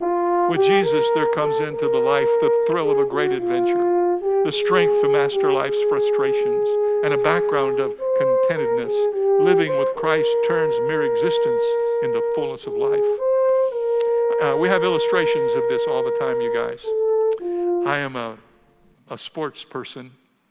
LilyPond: \new Staff \with { instrumentName = "horn" } { \time 4/4 \tempo 4 = 107 f'4 g'8 ais'4 a'8 ais'4~ | ais'4 gis'8 fis'8 f'4. g'8 | gis'4. g'8 gis'2~ | gis'2~ gis'16 c''4 ais'8 gis'16~ |
gis'16 g'4 c''8 ais'2~ ais'16~ | ais'2~ ais'8 gis'4 c''8~ | c''8 ais'2.~ ais'8~ | ais'2 a'4 f'4 | }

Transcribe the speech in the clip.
With Jesus, there comes into the life the thrill of a great adventure, the strength to master life's frustrations, and a background of contentedness. Living with Christ turns mere existence into fullness of life. Uh, we have illustrations of this all the time, you guys. I am a, a sports person.